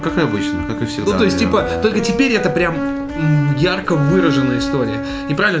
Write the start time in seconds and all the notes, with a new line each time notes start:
0.00 D4
1.15 C#4
1.54 B3
1.95 A#3
2.32 B3
2.70 C#4
3.08 D4
3.85 C#4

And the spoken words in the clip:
как и обычно, как и всегда. Ну, то есть, наверное, типа, да. только теперь это прям ярко выраженная история. И правильно